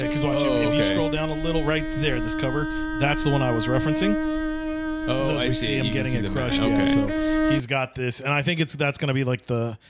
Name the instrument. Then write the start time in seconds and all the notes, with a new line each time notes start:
viola
0.00 D4
1.15 D#4
6.48 C#4
7.07 D#4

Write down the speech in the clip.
Yeah, because watch Oh, if, if you scroll down a little right there, this cover, that's the one I was referencing. Oh, So as I we see, see him You getting see it crushed. Okay. Yeah, so he's got this, and I think it's that's going to be like the,